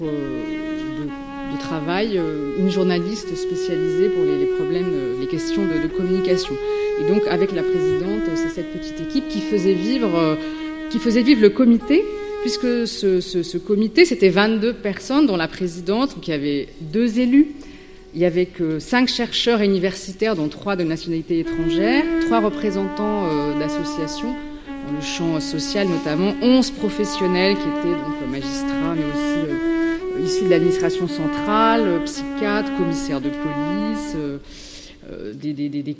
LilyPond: \new Staff \with { instrumentName = "viola" } { \time 4/4 \tempo 4 = 56 dis'4 cis'4 gis'4 fis'4~ | fis'4 e'8 fis'8 gis'4 fis'8 e'8 | dis'2. gis'4 | fis'1~ |
fis'1 | e'4 d'2 cis'4~ | cis'4 d'4. cis'8 d'8 e'8 | fis'4 d'4 cis'4 d'4 | }